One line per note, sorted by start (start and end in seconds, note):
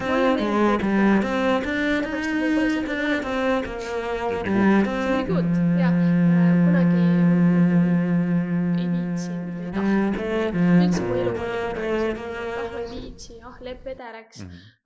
0.00 0.38 C4
0.38 0.79 G#3
0.82 1.22 G3
1.22 1.63 C4
1.64 2.03 D4
2.03 2.84 D#4
2.86 3.22 D4
3.22 3.63 C4
3.65 4.45 A#3
4.45 4.85 G3
4.85 5.25 C4
5.28 9.72 F3
9.72 10.13 G3
10.17 10.53 A3
10.53 10.93 F3
10.97 11.35 A#2
11.35 11.75 A#3
11.75 12.15 A3
12.15 12.96 A#3